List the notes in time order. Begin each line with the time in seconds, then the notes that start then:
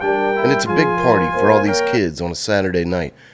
0.00 G3 D4 A#4 G5
0.35 E4
0.65 F3 F4 G#4 G#5
0.97 A#4
1.32 A#3 C5
1.65 A#4 C#5 G5